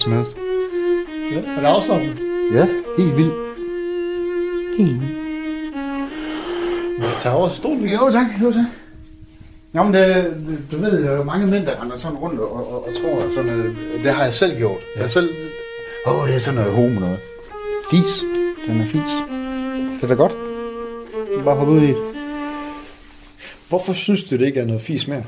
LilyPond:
\new Staff \with { instrumentName = "viola" } { \time 4/4 \tempo 4 = 84 gis'8 fis'8 f'8 dis'8 cis'8 dis'8 f'4 | ais4 f'2 dis'4 | cis'8 dis'8 f'4 dis'2~ | dis'1~ |
dis'2 f'4~ f'16 dis'8. | ais'1~ | ais'8 gis'8 g'8 f'8 dis'8 d'8 c'4 | ais4. a16 g16 a4 d'4 | }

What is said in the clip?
som helst. Ja, er det afslappende? Ja, helt vildt. Helt vildt. Lad os tage over stolen. Jo tak, jo tak. Jamen, det, du ved, der er mange mænd, der render sådan rundt og, og, og tror, sådan noget, det har jeg selv gjort. Ja. Jeg selv, åh, oh, det er sådan noget homo noget. Fis. Den er fis. Det er da godt. Bare hoppe ud i det. Hvorfor synes du, det ikke er noget fis mere?